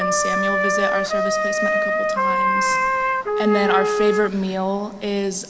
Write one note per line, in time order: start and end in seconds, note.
0.00 1.07 D5
1.10 2.16 D#5
2.16 3.23 C5
3.25 4.32 G#4